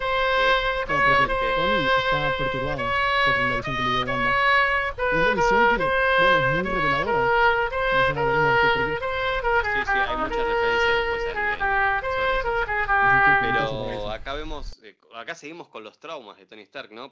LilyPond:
\new Staff \with { instrumentName = "oboe" } { \time 4/4 \tempo 4 = 140 c''2 cis''4 c''4~ | c''2~ c''8 cis''4.~ | cis''8 dis''4 cis''2 b'8~ | b'8 ais'4 c''2 cis''8~ |
cis''8 ais'4. c''4 ais'4~ | ais'4 c''4 ais'8 gis'8 g'8 dis'8 | ais'2~ ais'8 gis'8 g'4 | c''4 ais'8 gis'8 g'2 | }